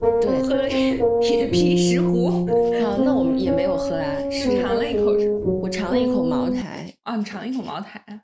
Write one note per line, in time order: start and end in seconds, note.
0.02 0.26 A#3
0.26 0.50 C4
0.50 0.70 C#4
0.70 0.95 C4
0.99 1.48 A#3
1.51 2.47 F3
2.47 2.96 A#3
2.96 3.45 C4
3.46 4.44 C#4
4.44 4.68 B3
4.68 4.92 A#3
4.92 5.41 G#3
5.45 5.90 F#3
5.90 6.61 B3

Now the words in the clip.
对，喝 了铁皮石斛，啊，那我们也没有喝啊， 就是尝了一口是。我尝了一口茅台，啊，你尝了一口茅台。